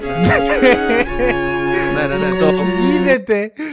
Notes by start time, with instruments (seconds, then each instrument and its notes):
0.00 viola C#4, cello C#4, violin G#4 F5
0.51 viola D#4, violin F#5
1.05 cello C#3, viola F4, violin C#5 G#5
2.10 cello F#3, viola F#4, violin A#5
2.62 viola F4